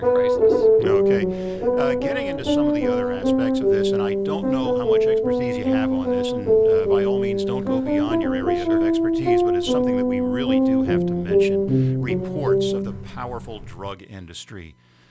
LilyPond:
\new Staff \with { instrumentName = "tuba" } { \time 4/4 \tempo 4 = 149 b4 a16 b16 a8 g4 fis4 | b4 cis'4 d'4 b4 | c'4 g2 c'8 b8 | a4 b4 c'4 b4 |
a4 g2 c'8 d'8 | e'8 c'8 f'8 e'4. f'4 | b2 c'4 f4 | g4 c4 fis4 g4 | }